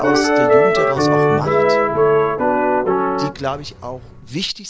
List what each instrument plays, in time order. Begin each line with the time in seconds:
0.00 tuba D4, trombone F#4, horn A4, trumpet F#5
0.13 trombone G4
0.24 trombone A4, horn D5
0.47 tuba A3, trumpet E5
0.73 trombone G4, horn C#5
0.95 tuba D3, trombone F#4, horn A4, trumpet D5
1.42 tuba G#3, trombone E4, horn B4, trumpet E5
1.90 tuba A3, horn A4, trumpet C#5
2.38 tuba B3, trombone D4, horn F#4, trumpet B4
2.85 tuba F#3, trombone C#4, trumpet A4